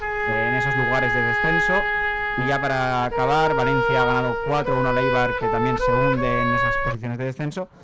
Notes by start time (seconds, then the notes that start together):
0.00 G#4
3.11 A#4
4.64 B4
5.41 A4
5.79 B4
6.16 C#5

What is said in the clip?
en esos lugares de descenso. Y ya para acabar, Valencia ha ganado 4-1 a Leibar, que también se hunde en esas posiciones de descenso.